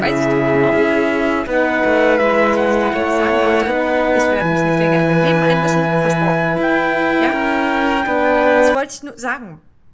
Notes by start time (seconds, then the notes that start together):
0.00 C#3 E4 G#4 E5
0.72 C#4
1.45 B3 D#4 B4 F#5
1.84 A3
2.18 G#3 E4 E5
2.56 F#5
2.93 A3 C#5
3.64 B3 D#4 B4
4.38 E3 E4 G#5
6.57 E4 G5
7.32 C#4 A#4
8.05 B3 D4 B4